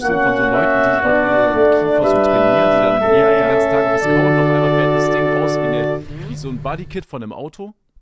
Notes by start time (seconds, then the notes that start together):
0.00 A#3 C#4 F#4 F#5
0.52 E5
1.02 B3 D4 D5
1.53 A3
2.01 G3 B4 E5
3.00 A3 C#4 A4
4.00 D3 F#4 D5